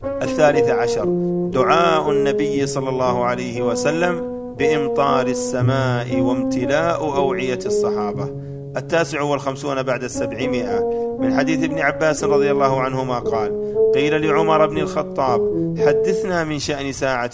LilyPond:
\new Staff \with { instrumentName = "tuba" } { \time 4/4 \tempo 4 = 118 cis'8 c'8 ais4 f4 fis4 | gis4 cis4 fis4 b4~ | b4 ais4 b4 b,4 | c'4 cis'4 fis4 gis4 |
cis1 | cis'8 b8 ais4 c'4 cis'4 | gis4 cis4 gis4 a4 | gis4 fis4 gis8 e8 a4 | }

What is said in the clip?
الثالث عشر. دعاء النبي صلى الله عليه وسلم بإمطار السماء وامتلاء أوعية الصحابة. التاسع والخمسون بعد السبعمائة. من حديث ابن عباس رضي الله عنهما قال قيل لعمر بن الخطاب حدثنا من شأن ساعة